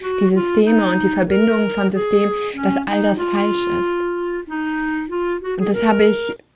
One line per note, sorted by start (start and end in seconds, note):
0.00 0.32 F#4
0.33 0.62 F4
0.62 1.26 D#4
1.27 1.91 A#4
1.93 2.53 G#4
2.53 2.85 C#4
2.85 3.16 D#4
3.16 4.44 F4
4.47 5.08 D#4
5.08 5.40 F4
5.41 5.56 F#4
5.58 5.73 G#4
5.73 6.36 A#4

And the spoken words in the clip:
die Systeme und die Verbindungen von Systemen, dass all das falsch ist. Und das habe ich